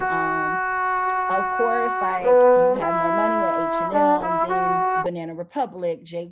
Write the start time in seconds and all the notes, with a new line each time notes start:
0.00 F#4
2.23 B3
2.80 E4
3.92 D4
4.21 E4
4.49 F#4